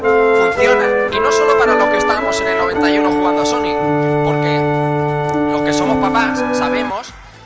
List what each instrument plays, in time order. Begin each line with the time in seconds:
0.00 tuba A3, trombone C4, horn A4, trumpet F5
0.56 tuba G#3, trombone B3, horn B4, trumpet E5
0.82 trumpet D5
1.10 tuba A3, trombone E4, horn A4, trumpet C5
1.64 tuba B3, trombone D4, trumpet D5
1.89 horn G#4
2.16 tuba C#4, trombone E4, horn A4, trumpet E5
2.73 trombone D4, tuba D4, trumpet F#5
3.79 tuba D3
5.30 tuba D4
5.83 tuba C4
6.35 tuba B3, horn B4, trumpet G#5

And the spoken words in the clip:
funciona. Y no solo para los que estábamos en el 91 jugando a Sonic. Porque los que somos papás sabemos